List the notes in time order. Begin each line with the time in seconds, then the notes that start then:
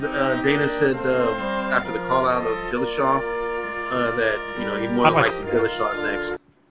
0.00 C4 D#4 G4 D#5
0.44 A#3 D4
0.90 A3 C4 C5 F5
1.38 G3
1.83 F3 F4 A#4
2.28 A4 D#5
2.75 A#3 A#4 D5
3.63 G#3
4.56 G3 G4
5.00 F3 D#5
5.43 D#3 F4 F5
5.92 D3